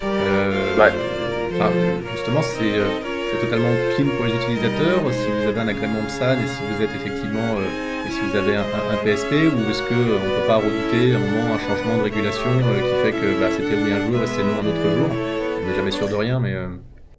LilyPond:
<<
  \new Staff \with { instrumentName = "violin" } { \time 4/4 \tempo 4 = 119 d''4 f''4 d''4 c''4 | cis''4 dis''4 cis''4 c''4 | cis''4 dis''4 c''4 f''4~ | f''2~ f''8 fis''8 gis''4~ |
gis''4 dis''4 e''4 fis''4 | d''4 e''4 fis''2 | e''4 d''4 e''4 fis''4 | e''4 d''4 cis''4 b'8 cis''16 d''16 | }
  \new Staff \with { instrumentName = "violin" } { \time 4/4 ais'4 c''4. ais'8 a'4 | ais'4. a'8 ais'4 a'4 | ais'2 gis'2~ | gis'1 |
cis''4 c''4 cis''2 | b'4 a'2 b'4 | cis''4 b'4 a'2 | b'4 gis'4 a'2 | }
  \new Staff \with { instrumentName = "viola" } { \time 4/4 g'4 f'2.~ | f'4 dis'4 f'2~ | f'4 dis'2 cis'4~ | cis'2. dis'4 |
e'8 fis'8 gis'2 fis'4~ | fis'4 e'4 d'2 | a'8 g'8 fis'4 e'4 d'4 | b4 e'2 fis'8 d'8 | }
  \new Staff \with { instrumentName = "cello" } { \time 4/4 g4 a4 ais4 f4 | ais4 c'4 cis'8 dis'8 f'4 | ais4 g4 gis4 cis4~ | cis2 cis'4 c'4 |
cis'4 gis4 cis'4 ais4 | b4 cis'4 d'4 b4 | a4 b4 cis'4 d'4 | gis4 e4 a8 b8 d'8 b8 | }
>>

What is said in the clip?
Euh, enfin, justement, c'est euh, c'est totalement clean pour les utilisateurs. Si vous avez un agrément PSAN et si vous êtes effectivement euh, et si vous avez un, PSP, ou est-ce que on peut pas redouter un moment un changement de régulation qui fait que bah, c'était oui un jour et c'est non un autre jour? On n'est jamais sûr de rien, mais